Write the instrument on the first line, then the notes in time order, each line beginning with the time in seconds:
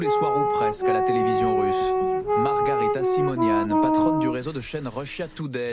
saxophone
0.00 G#4
0.76 F#4
2.23 G#4
2.95 F#4
3.33 E4
3.66 D#4